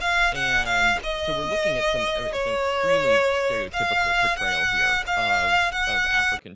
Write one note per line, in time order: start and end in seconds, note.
0.00 0.34 F5
0.35 0.65 F#5
0.65 0.99 F5
1.03 2.32 D#5
2.32 3.67 C#5
3.73 4.36 F5
4.36 5.03 F#5
5.06 5.71 F5
5.71 6.39 F#5